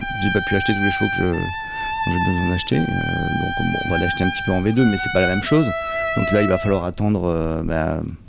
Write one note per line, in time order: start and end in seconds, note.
0.00 1.32 G5
1.32 2.68 A5
2.71 4.75 G5
4.75 5.43 F#5
5.45 6.81 E5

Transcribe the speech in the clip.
j'ai pas pu acheter tous les chevaux que je, dont j'ai besoin d'acheter. Euh, donc, bon, on va l'acheter un petit peu en V2, mais c'est pas la même chose. Donc là, il va falloir attendre euh, bah,